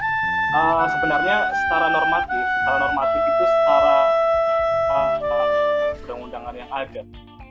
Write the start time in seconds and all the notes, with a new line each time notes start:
0.00 A5
0.77 F#5
1.51 G5
2.27 F#5
2.99 E5
5.20 D5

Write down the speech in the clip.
Uh, sebenarnya secara normatif, secara normatif itu secara uh, undang-undangan yang ada